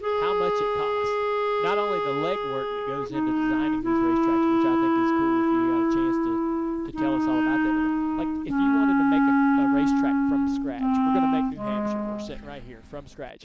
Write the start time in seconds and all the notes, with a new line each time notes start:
0.00 G#4
3.09 D#4
3.82 E4
6.93 D#4
8.46 C#4
10.76 C4
11.52 G#3